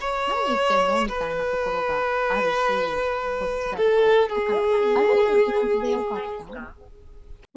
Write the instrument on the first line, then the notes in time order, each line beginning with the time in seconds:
violin
0.00 C#5
1.08 B4
3.77 A4
4.29 G#4